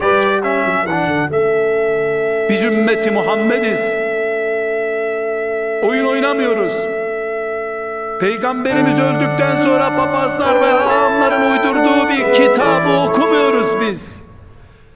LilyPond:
<<
  \new Staff \with { instrumentName = "trumpet" } { \time 4/4 \tempo 4 = 138 d''4 e''4 fis''4 e''4~ | e''1~ | e''1~ | e''1~ |
e''1 | fis''1 | g''4 a''4 g''4 fis''4 | e''4 d''4 cis''2 | }
  \new Staff \with { instrumentName = "horn" } { \time 4/4 b'4 a'2.~ | a'1~ | a'1~ | a'1~ |
a'1~ | a'1 | b'4 a'2. | b'4 a'8 gis'8 a'2 | }
  \new Staff \with { instrumentName = "trombone" } { \time 4/4 g'4 cis'4 d'4 cis'4~ | cis'1~ | cis'1~ | cis'1~ |
cis'1 | d'1~ | d'4 e'2 d'4 | b4 e'2. | }
  \new Staff \with { instrumentName = "tuba" } { \time 4/4 g4. fis8 e8 d8 a4~ | a1~ | a1~ | a1~ |
a1 | d2 d'4 cis'4 | b4 cis'2 d'4 | gis4 e4 a2 | }
>>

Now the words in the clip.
olacak? Biz ümmeti Muhammediz. Oyun oynamıyoruz. Peygamberimiz öldükten sonra papazlar ve haamların uydurduğu bir kitabı okumuyoruz biz.